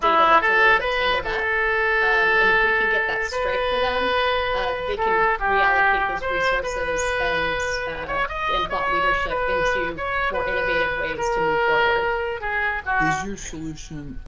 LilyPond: \new Staff \with { instrumentName = "oboe" } { \time 4/4 \tempo 4 = 145 e'4 a'4 b'4 a'4~ | a'1 | b'1 | a'4 g'2 c''4 |
b'2.~ b'8 cis''8 | dis''4 cis''4. b'4. | cis''4 b'2 ais'4~ | ais'2 gis'4 fis'4 | }